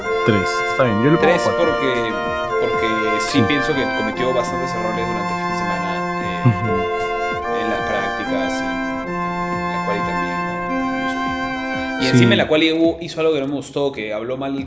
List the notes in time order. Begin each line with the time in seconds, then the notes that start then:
0.00 A3 F4 C5 F5
0.84 A#3 A#4 D5
2.09 D#5
2.48 A3 C5 F5
3.30 A#3 D5 G5
3.71 C4 E4 C5
4.14 F3 F4 A5
6.64 A3 F5
7.41 A#3 D5 G5
8.25 C4 E4 C5
9.04 F3 F4 A5
10.67 C4 G5
11.54 E4
11.98 A#4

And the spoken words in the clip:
3, está bien, yo le pongo 3 porque porque sí, pienso que cometió bastantes errores durante el fin de semana eh, en las prácticas y en, la cual también no, no, lo hizo bien. ¿no? Y encima en la cual hizo algo que no me gustó, que habló mal del